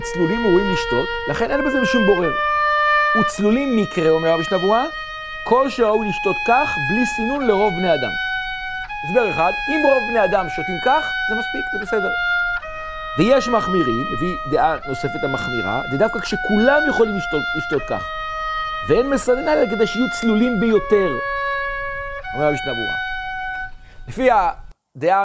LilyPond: \new Staff \with { instrumentName = "oboe" } { \time 4/4 \tempo 4 = 81 ais'2 c''4 d''4~ | d''8 dis''2.~ dis''8 | gis''2 fis''2 | gis''2 fis''2 |
f''4 dis''2. | f''2 fis''4 f''4 | dis''2 f''2 | cis''2 fis''2 | }